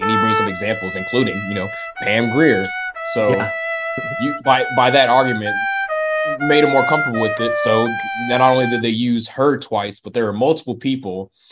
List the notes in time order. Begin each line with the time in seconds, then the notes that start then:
0.00 A4
0.47 E5
1.95 F#5
2.94 E5
4.44 F#5
5.44 G5
5.88 D#5
6.39 F5
7.13 D#5
7.37 D5
7.85 G5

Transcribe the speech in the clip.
And he brings up examples, including, you know, Pam Grier, so yeah. you by by that argument made him more comfortable with it. So not only did they use her twice, but there were multiple people